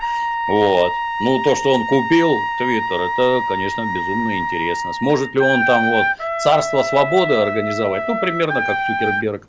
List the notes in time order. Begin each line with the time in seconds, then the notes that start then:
0.00 A#5
5.39 G5
6.19 E5
8.48 G5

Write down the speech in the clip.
Вот. Ну, то, что он купил Твиттер, это, конечно, безумно интересно. Сможет ли он там вот царство свободы организовать? Ну, примерно как Цукерберг